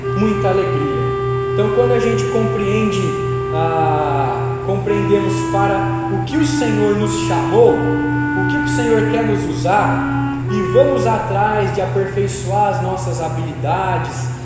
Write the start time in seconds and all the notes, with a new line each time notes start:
0.00 G4
4.86 E4
6.27 D4
6.97 E4
7.63 D4
9.77 C#4
10.44 F#4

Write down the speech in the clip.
muita alegria. Então, quando a gente compreende, ah, compreendemos para o que o Senhor nos chamou, o que o Senhor quer nos usar, e vamos atrás de aperfeiçoar as nossas habilidades